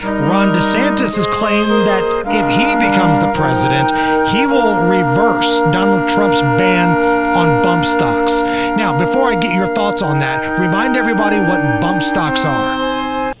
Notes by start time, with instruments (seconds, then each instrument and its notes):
0.00 bassoon G3, clarinet D#4, oboe A#4, flute D#5
1.11 bassoon G#3, clarinet G#4, oboe C5
1.68 bassoon A#3
2.23 bassoon G#3, clarinet D4, oboe A#4, flute F5
2.80 bassoon G3
3.33 bassoon F3, clarinet D#4, flute G5
3.92 bassoon D#3
4.45 bassoon A#3, clarinet D4, flute F5
10.00 bassoon D#4, clarinet D#4, flute G5
11.12 bassoon D4
12.23 bassoon C4, oboe C5
12.79 flute G#5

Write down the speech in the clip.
Ron DeSantis has claimed that if he becomes the president, he will reverse Donald Trump's ban on bump stocks. Now, before I get your thoughts on that, remind everybody what bump stocks are.